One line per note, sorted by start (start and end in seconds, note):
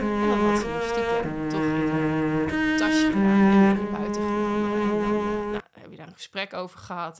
0.00 0.61 G#3
0.61 1.24 A#3
1.24 2.49 D#3
2.49 3.12 D#4
3.13 3.75 G3
3.75 5.60 G#3